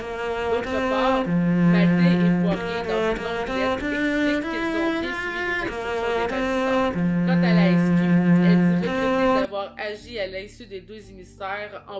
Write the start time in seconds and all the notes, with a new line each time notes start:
0.00 A#3
0.64 C4
1.25 F3
2.53 A#3
2.84 A3
3.17 A#3
3.47 C4
3.80 D4
4.42 E4
5.04 F4
5.68 A#3
6.29 C4
6.94 F3
8.86 C4